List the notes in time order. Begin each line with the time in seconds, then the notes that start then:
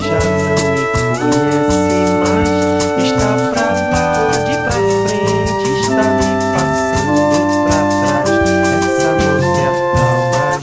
0.00 C#4 E4 A4 E5
1.17 D4 A4 D5 F#5
2.94 C4
3.52 B3 D4 G5
4.15 A3
4.71 G3 G4 A#5
5.87 C4 E5 A5
7.05 D4 F4 D5
8.23 E4 G4 G5
8.85 C5
9.40 F4 A5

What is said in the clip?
já não me conhece mais. Está pra lá, de pra frente, está me passando pra trás. Essa moça é a tal da